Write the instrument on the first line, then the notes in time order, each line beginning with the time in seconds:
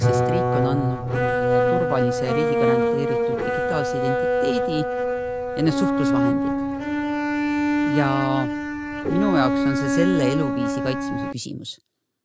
double bass
0.01 B2
1.13 B3
2.26 A#3
3.40 B3
5.66 C#4
6.79 D4
9.07 C#4